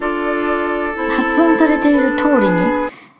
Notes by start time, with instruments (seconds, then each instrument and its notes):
0.00 bassoon D4, clarinet F4, oboe A4, flute D5
0.94 bassoon C4, clarinet E4, flute A4
1.91 bassoon B3, clarinet D4, flute B4
2.43 oboe G#4